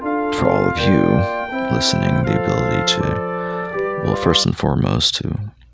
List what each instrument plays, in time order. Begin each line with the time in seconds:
0.00 tuba D4, trombone F4, horn A4, trumpet F5
0.38 tuba C4
0.75 tuba A#3, horn D5, trumpet G5
1.51 tuba C4, trombone E4, horn C5
2.23 tuba F3, trombone A4, trumpet F5
2.99 trumpet D5
3.71 tuba G3, trombone G4, horn B4
4.11 trombone F4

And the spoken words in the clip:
for all of you listening the ability to, well, first and foremost, to